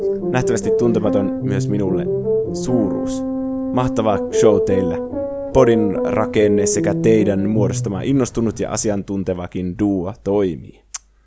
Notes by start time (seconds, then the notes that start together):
0.00 G3
0.21 F3
0.40 G3
0.63 A3
0.82 F3
1.04 C4
1.40 C3
1.85 F3
2.04 G3
2.23 A3
2.46 F3
2.67 C4
4.09 B3
4.31 A3
4.69 B3
5.12 C#4
5.54 A#3
5.94 B3
6.35 G#3
6.74 E3
7.17 F#3
7.55 B2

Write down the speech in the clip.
Nähtävästi tuntematon myös minulle suuruus. Mahtava show teillä. Podin rakenne sekä teidän muodostama innostunut ja asiantuntevakin duo toimii.